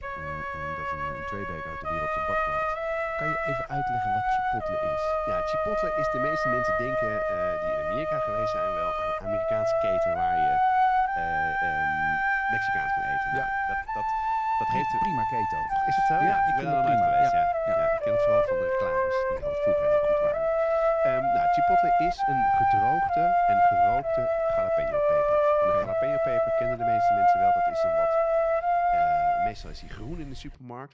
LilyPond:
\new Staff \with { instrumentName = "flute" } { \time 4/4 \tempo 4 = 65 cis''2 dis''4 e''4 | fis''4 dis''2.~ | dis''2 e''4 fis''4 | g''2. a''4~ |
a''4 g''4 f''4 e''8 d''8 | c''4 d''4 e''4 f''4 | g''4 f''4 e''4 d''4 | e''4 f''4 e''4 f''4 | }